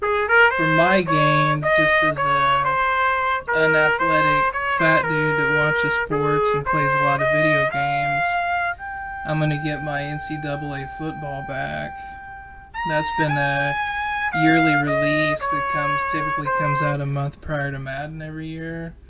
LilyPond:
\new Staff \with { instrumentName = "trumpet" } { \time 4/4 \tempo 4 = 113 gis'8 ais'8 c''4 cis''4 dis''4 | cis''4 c''4. ais'4 c''8~ | c''8 cis''8 c''8 ais'2 gis'8~ | gis'8 c''4 dis''4 f''4.~ |
f''8 g''2.~ g''8~ | g''1 | ais''4 gis''2 f''4 | dis''4 cis''2 c''4 | }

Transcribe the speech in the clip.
for my gains, just as a unathletic fat dude that watches sports and plays a lot of video games, I'm gonna get my NCAA football back. That's been a yearly release that comes typically comes out a month prior to Madden every year.